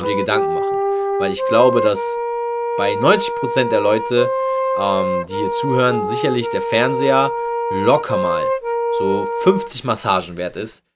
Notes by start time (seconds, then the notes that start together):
0.00 B4
0.27 G4
1.36 C5
1.92 A#4
4.14 C5
5.28 A#4
5.83 G#4
6.39 A#4
8.07 C5
8.60 A#4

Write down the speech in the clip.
du dir Gedanken machen. Weil ich glaube, dass bei 90% der Leute, ähm, die hier zuhören, sicherlich der Fernseher locker mal so 50 Massagen wert ist.